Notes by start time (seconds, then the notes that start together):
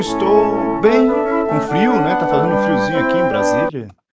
0.00 A2 C#4 E4 A4
0.83 A3 A4 E5
1.07 B3 D4
1.23 C#4 E4
1.46 A3 C#4
1.66 D4 F#5
1.87 C#4
2.07 B3 B4
2.29 A3
2.47 G3 G5
2.90 C4 E4 C5
3.29 B3 D4 D5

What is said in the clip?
estou bem, com frio, né? Tá fazendo um friozinho aqui em Brasília.